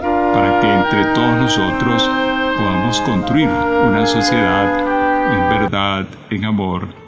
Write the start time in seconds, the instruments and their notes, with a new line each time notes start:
0.00 bassoon D4, clarinet F4, oboe A#4, flute F5
0.83 clarinet D#4, bassoon D#4, flute G5
1.67 bassoon C4, oboe C5
2.54 bassoon G#3, flute G#5
3.21 flute F5
3.38 bassoon A#3, clarinet D4, oboe A#4
4.00 oboe G#4
4.24 bassoon B3
4.84 oboe G4, flute G5